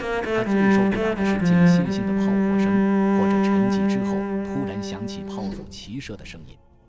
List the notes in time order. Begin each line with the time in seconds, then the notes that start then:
0.00 A#3
0.24 A3
0.46 G3
0.95 A3
1.16 G3
1.40 F3
1.84 G3